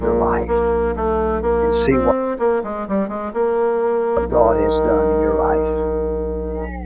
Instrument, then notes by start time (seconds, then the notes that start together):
bassoon
0.00 A#2
0.47 A#3
0.96 A3
1.42 A#3
1.89 C4
2.38 A#3
2.63 G#3
2.88 G3
3.08 G#3
3.33 A#3
4.29 D#3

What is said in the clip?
your life and see what God has done in your life.